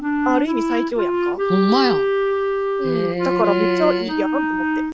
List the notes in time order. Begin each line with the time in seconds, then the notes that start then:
0.00 D4
0.45 E4
0.95 F4
1.36 G4
3.17 F4
4.05 D#4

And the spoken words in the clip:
ある意味最強やんか？ほんまやん。うん。だからめっちゃいいやんと思って。